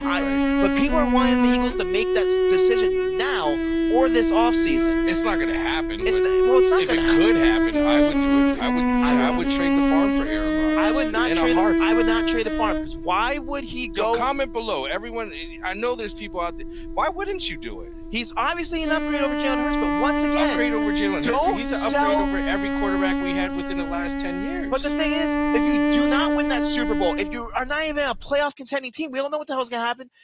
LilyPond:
\new Staff \with { instrumentName = "viola" } { \time 4/4 \tempo 4 = 70 cis'4 b4 fis'2 | e'2. fis'4 | e'4 d'8 cis'8 b4 cis'4 | dis'4 e'4. dis'8 e'4~ |
e'1~ | e'2 d'2~ | d'4 cis'2.~ | cis'4 d'2. | }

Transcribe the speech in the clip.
I, right. But people are wanting the Eagles to make that decision now or this offseason. It's not going to happen. It's but well, it's not if going it to happen. could happen, I would do it. I would. Yeah, I I, wouldn't. trade the farm for Aaron Rodgers. I would not a trade. I would not trade the farm because why would he Yo, go? comment below. Everyone, I know there's people out there. Why wouldn't you do it? He's obviously an upgrade over Jalen Hurts, but once again, upgrade over Jalen. Hurts. He's an sell- upgrade over every quarterback we had within the last ten years. But the thing is, if you do not win that Super Bowl, if you are not even a playoff contending team, we don't know what the hell's going to happen.